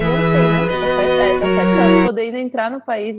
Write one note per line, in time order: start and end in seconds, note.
0.00 0.67 E3
0.00 0.72 G#4
0.00 1.40 B4
0.00 0.68 E5
0.68 1.41 B3
0.68 1.73 F#4
0.68 1.38 D#5
1.40 2.08 F#3
1.40 2.08 A#4
1.40 2.08 C#5
1.73 2.08 E4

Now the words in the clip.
Yonsei, né? Tá certo? É, tá certo. Tá podendo entrar no país.